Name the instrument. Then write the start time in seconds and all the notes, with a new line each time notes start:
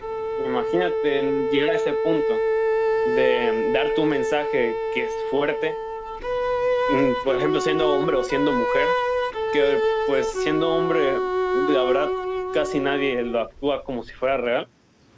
violin
0.00 A4
6.22 B4
7.27 F#4
8.29 B4
9.33 A4
10.33 F#4